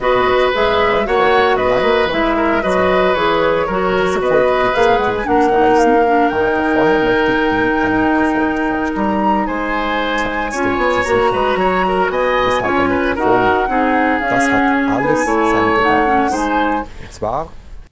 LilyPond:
<<
  \new Staff \with { instrumentName = "flute" } { \time 4/4 \tempo 4 = 114 dis''4 e''4 fis''4 dis''4 | e''4 dis''4 cis''2 | dis''4 f''8 fis''16 gis''16 fis''4 f''4 | g''1~ |
g''4 ais''4 gis''2~ | gis''4 ais''2 gis''4~ | gis''4 fis''2 f''8 fis''8 | gis''2 fis''4 gis''4 | }
  \new Staff \with { instrumentName = "oboe" } { \time 4/4 b'2 cis''4 b'4~ | b'8 ais'8 b'2 ais'4 | b'2 ais'2~ | ais'1~ |
ais'2 c''2 | cis''4. b'8 cis''8 ais'8 dis''4 | cis''8 b'8 ais'4 gis'2~ | gis'4 cis''2 c''4 | }
  \new Staff \with { instrumentName = "clarinet" } { \time 4/4 fis'4 gis'4 fis'2 | e'4 fis'4 gis'4 fis'4~ | fis'4 gis'4 d'8 dis'4 d'8 | dis'1~ |
dis'1 | f'4 fis'2. | f'4 fis'4 dis'4 cis'4~ | cis'8 dis'8 e'4 dis'8 cis'8 dis'4 | }
  \new Staff \with { instrumentName = "bassoon" } { \time 4/4 b4 gis4 ais4 b8 ais8 | gis4 fis4 e4 fis4 | b4 ais8 gis8 ais2 | dis2. dis'4~ |
dis'4 g4 gis2 | cis'8 b8 ais8 gis8 fis4 b4 | cis'4 dis'4 c'4 cis'4~ | cis'8 b8 a2 gis4 | }
>>